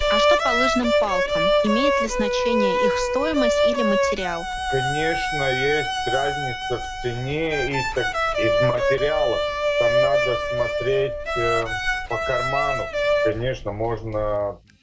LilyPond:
\new Staff \with { instrumentName = "violin" } { \time 4/4 \tempo 4 = 144 d''4 e''4 d''8 cis''8 d''4 | cis''4 b'2. | d''4 cis''4 fis''2~ | fis''1~ |
fis''2 g''8 a''8 fis''8 e''8 | d''4 cis''8 d''2~ d''8~ | d''2. e''4 | fis''4 e''2 d''4 | }